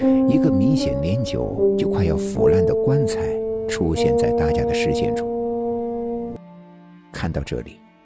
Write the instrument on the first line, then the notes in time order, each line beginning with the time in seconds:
tuba
0.00 C4
0.76 C#4
1.56 G3
2.36 A3
3.94 A#3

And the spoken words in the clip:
一个明显年久就快要腐烂的棺材出现在大家的视线中。看到这里，